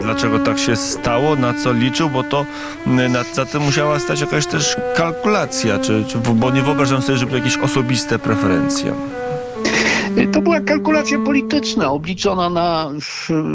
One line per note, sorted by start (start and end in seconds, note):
0.00 0.91 C#4
0.95 2.75 D4
2.75 3.64 E4
3.64 4.55 F4
4.56 5.46 B3
5.46 6.36 C4
6.36 7.27 C#4
7.28 8.19 D4
8.19 9.10 C#4
9.10 9.55 B3
9.55 9.98 A3
9.98 10.88 G3
10.88 11.79 A3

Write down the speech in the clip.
dlaczego tak się stało? Na co liczył? Bo to mm, za tym musiała stać jakaś też kalkulacja, czy, czy, bo nie wyobrażam sobie, żeby jakieś osobiste preferencje. To była kalkulacja polityczna, obliczona na,